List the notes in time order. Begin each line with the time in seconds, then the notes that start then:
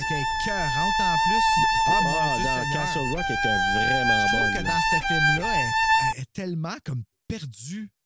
0.00 A5
3.17 G5
4.64 A5
5.02 G5
5.41 A5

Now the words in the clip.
était écœurante en plus. Ah, ah, mon Dieu dans Seigneur. Castle Rock, elle était vraiment Je trouve bonne. que là. dans ce film-là, elle, elle est tellement comme perdue.